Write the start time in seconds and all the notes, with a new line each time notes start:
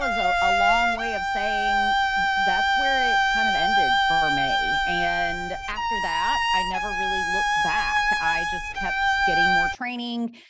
0.00 F5
0.98 G5
5.75 A#5
6.74 G#5
8.75 G5